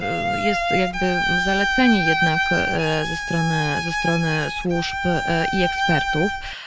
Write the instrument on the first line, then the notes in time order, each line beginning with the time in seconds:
violin
0.00 F5
0.92 G5
2.78 G#5
4.70 G5